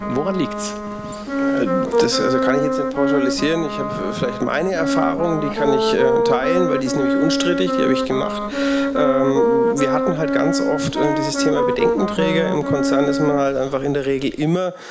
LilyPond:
\new Staff \with { instrumentName = "bassoon" } { \time 4/4 \tempo 4 = 143 gis2. cis'4 | c'8 ais8 c'2 cis'4 | gis2.~ gis16 cis'8.~ | cis'16 gis4 a4 ais4 c'8.~ |
c'16 cis'2 c'4 gis8.~ | gis16 cis'4 c'4 ais4 c'8.~ | c'16 cis'4.~ cis'16 dis'4 cis'8 b8 | ais8 gis8 fis4 cis'2 | }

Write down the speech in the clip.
Woran liegt es? Das also kann ich jetzt nicht pauschalisieren. Ich habe vielleicht meine Erfahrung, die kann ich äh, teilen, weil die ist nämlich unstrittig, die habe ich gemacht. Ähm, wir hatten halt ganz oft äh, dieses Thema Bedenkenträger. Im Konzern ist man halt einfach in der Regel immer